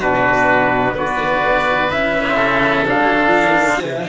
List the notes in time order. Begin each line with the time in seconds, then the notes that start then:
0.00 B2 D4 F#4 B4
0.93 B3 F#4 B4 D5
1.90 C#4 E4 E5
2.35 A4
2.85 D4 F5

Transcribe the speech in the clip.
semestre, vou ser neurocirurgião. Ai, Ô, não, bicha.